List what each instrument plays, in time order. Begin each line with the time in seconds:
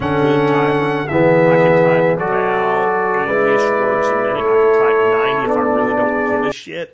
0.00 tuba D3, trombone C#4, horn A4, trumpet F#5
1.07 tuba E3, trombone B3, horn G#4, trumpet E5
2.18 tuba F#3, trombone F#4, horn A4, trumpet D5
3.25 tuba G#3, trombone E4, horn B4
4.35 tuba A3, horn A4, trumpet C#5
5.44 tuba B3, trombone D4, trumpet D5
6.00 horn G#4